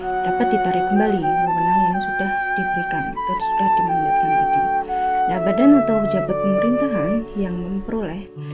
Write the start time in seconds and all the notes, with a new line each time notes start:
0.00 F#5
0.95 G5
1.06 F#5
1.22 G5
1.46 A5
1.92 G5
3.14 B5
3.39 A5
3.88 G5
4.86 F#5
5.34 E5
6.27 D5